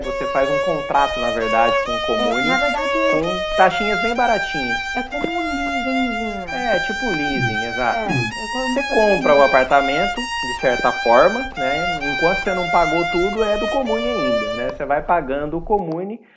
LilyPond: \new Staff \with { instrumentName = "violin" } { \time 4/4 \tempo 4 = 130 cis''2 dis''4 cis''4 | dis''4 f''4 cis''4 dis''4 | f''4 g''2 f''4~ | f''2 g''2~ |
g''4. gis''8 ais''4 gis''4 | g''4 f''4 ais''4 g''4~ | g''4 f''4 g''4 f''4~ | f''4 dis''4 d''2 | }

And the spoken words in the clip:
Você faz um contrato, na verdade, com o comune, É, na verdade, com taxinhas bem baratinhas. é como um leasingzinho. É, tipo leasing, exato. É, é Você fosse um compra o apartamento, de certa forma, né? Enquanto você não pagou tudo, é do comune ainda, né? Você vai pagando o comune,